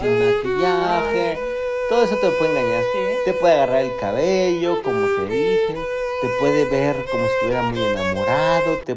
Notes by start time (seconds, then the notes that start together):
0.01 G#4
0.44 F#4
0.90 A#4
1.34 B4
4.63 A4
4.83 G4
5.29 A4
5.75 B4
7.06 C5
7.50 A#4
7.75 C5
7.96 C#5
8.14 C5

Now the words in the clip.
sin maquillaje. Todo eso te puede engañar. Sí. Te puede agarrar el cabello, como te dije. Te puede ver como si estuviera muy enamorado. Te